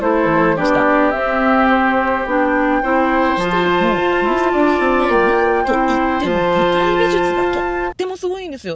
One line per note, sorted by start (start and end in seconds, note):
0.00 0.57 A3
0.00 0.56 E4
0.00 0.55 A4
0.00 0.57 C5
0.55 1.13 B3
0.55 1.12 D4
0.55 2.82 G4
0.55 1.10 D5
1.10 2.25 C4
1.10 1.67 E5
1.70 2.26 C5
2.25 2.82 B3
2.25 2.83 D4
2.25 3.39 G5
2.82 3.36 C4
2.82 3.39 E4
2.82 4.52 C5
3.36 3.93 F3
3.36 5.66 F4
3.36 5.08 A5
3.96 4.24 F4
4.24 4.52 E4
4.52 4.79 D4
4.52 5.63 D5
4.79 5.07 C4
5.08 5.64 A#3
5.08 6.22 G5
5.63 6.23 C4
5.63 7.90 C5
5.69 6.22 E4
6.22 7.35 F3
6.22 7.92 F4
6.22 7.92 A5
7.35 7.92 F4